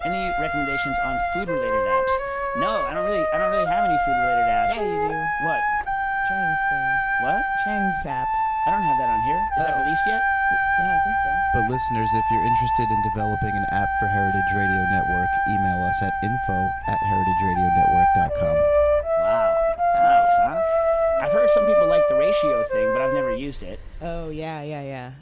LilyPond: \new Staff \with { instrumentName = "flute" } { \time 4/4 \tempo 4 = 82 f''2 c''4 cis''4 | dis''4 f''4. gis'8 gis''4 | g''2. a''4~ | a''4 g''2. |
a''2 g''2~ | g''2. a''4 | g''4 d''4 e''4 f''4 | e''4 d''2 c''4 | }